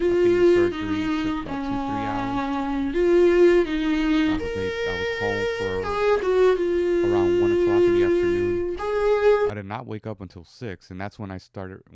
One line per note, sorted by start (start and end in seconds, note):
0.00 0.71 F4
0.71 1.44 D#4
1.47 2.94 C#4
2.94 3.65 F4
3.65 4.38 D#4
4.39 5.83 A#4
5.83 6.20 G#4
6.22 6.56 F#4
6.56 8.75 F4
8.78 9.50 G#4